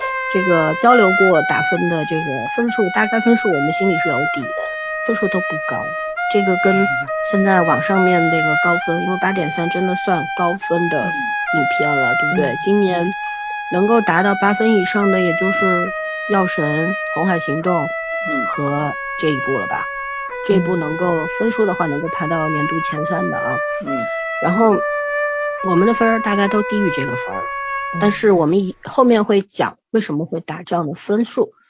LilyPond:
\new Staff \with { instrumentName = "trumpet" } { \time 4/4 \tempo 4 = 68 c''4 f''8 fis''8 gis''4 fis''4 | f''4 dis''2 f''4 | dis''4 f''4 g''2 | gis''4 f''4 gis''2 |
fis''4 e''4 dis''2 | e''4 cis''2 b'4~ | b'4 cis''4 d''4 e''4 | d''4 cis''4 b'4 cis''4 | }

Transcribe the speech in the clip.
这个交流过打分的这个分数，大概分数我们心里是有底的，分数都不高。这个跟现在网上面那个高分，因为八点三真的算高分的影片了，对不对？今年。能够达到八分以上的，也就是《药神》《红海行动》嗯和这一部了吧？这一部能够分数的话，能够排到年度前三的啊。嗯。然后我们的分儿大概都低于这个分儿，但是我们以后面会讲为什么会打这样的分数。